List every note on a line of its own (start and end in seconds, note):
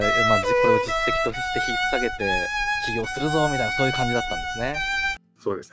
0.01 0.43 E5
0.43 0.86 B4
0.88 1.31 E5
1.33 2.19 F#5
2.19 3.03 G#5
3.03 4.73 F#5
4.73 5.16 G5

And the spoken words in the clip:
化、まあじこれを実績として引っ提げて起業するぞみたいなそういう感じだったんですね。そうです。